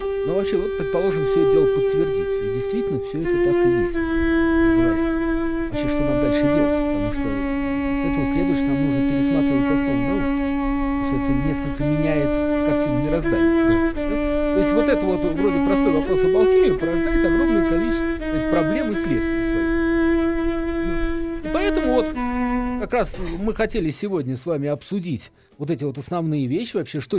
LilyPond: \new Staff \with { instrumentName = "viola" } { \time 4/4 \tempo 4 = 84 g'1~ | g'8 f'4 e'2~ e'8 | d'2 cis'2~ | cis'1~ |
cis'8 d'2 e'4 d'8~ | d'4. cis'4 fis'4 e'8~ | e'4. dis'4 e'4.~ | e'2 dis'4 b4 | }